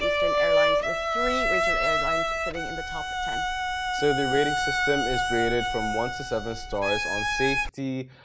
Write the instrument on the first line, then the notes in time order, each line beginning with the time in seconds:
violin
0.00 D5
0.82 E5
2.54 F#5
6.81 G#5